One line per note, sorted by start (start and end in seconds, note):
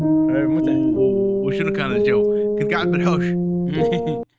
0.00 0.94 D#4
0.94 1.88 G3
1.89 2.80 G#3
2.80 3.74 F3
3.78 4.23 A#3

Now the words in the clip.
و- متى؟ و- وشنو كان الجو؟ كنت قاعد بالحوش.